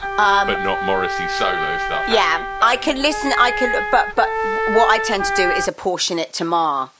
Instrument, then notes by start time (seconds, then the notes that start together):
oboe
0.00 G4
3.09 G#4
4.16 A4
5.18 G4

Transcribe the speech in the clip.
but not Morrissey's solo stuff? Um, yeah. I can listen. I can, but but what I tend to do is apportion it to Marr.